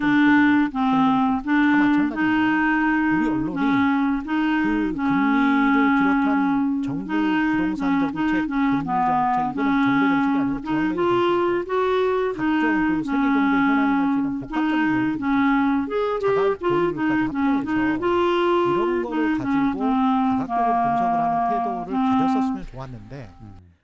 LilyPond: \new Staff \with { instrumentName = "clarinet" } { \time 4/4 \tempo 4 = 85 d'4 c'4 d'4 dis'4~ | dis'4 cis'4 dis'4 cis'4~ | cis'2 dis'4 cis'8 dis'8 | cis'8 b4 cis'4. dis'8 f'8~ |
f'8 fis'4 dis'4 cis'4.~ | cis'8 dis'4 cis'4 gis'8 g'8 f'8 | dis'8 cis'8 dis'8 f'4. dis'8 cis'8 | c'4 ais2 c'4 | }